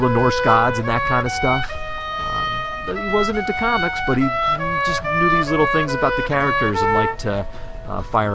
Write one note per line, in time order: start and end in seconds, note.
0.00 0.83 B4
0.83 1.25 C#5
1.25 1.66 F#5
1.68 2.94 D#5
2.94 3.33 E5
3.33 4.17 F#5
4.20 4.58 E5
4.58 5.00 C#5
5.03 5.45 D5
5.46 5.87 C#5
5.87 6.29 B4
6.30 6.72 C#5
6.73 7.15 A4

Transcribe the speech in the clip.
the Norse gods and that kind of stuff. Um, he wasn't into comics, but he just knew these little things about the characters and liked to uh, fire